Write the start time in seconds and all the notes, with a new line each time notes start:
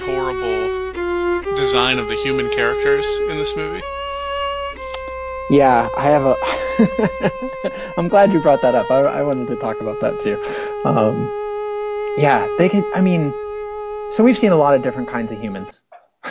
0.00 F#4
0.95 F4
1.43 G4
1.90 G#4
3.80 C#5
4.76 C5
8.08 A#4
9.05 G#4